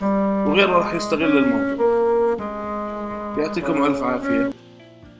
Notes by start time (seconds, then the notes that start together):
0.00 G3
0.58 G#3
1.19 C#4
1.77 A#3
2.38 G#3
3.60 C#3
4.19 C#4